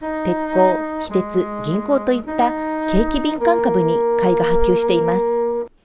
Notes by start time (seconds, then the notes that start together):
0.01 D#4
1.09 G#3
2.26 D#4
3.39 A#3